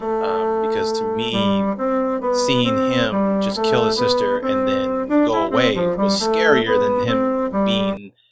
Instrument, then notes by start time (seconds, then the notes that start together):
bassoon
0.00 A3
1.32 G3
1.77 C4
2.20 B3
2.63 C4
3.11 G3
3.55 A3
3.95 B3
4.41 C4
5.08 D4
5.32 E4
5.50 C4
5.75 F3
5.96 G3
6.19 A3
6.65 B3
7.06 C4
7.52 G3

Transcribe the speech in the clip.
um, because to me, seeing him just kill his sister and then go away was scarier than him being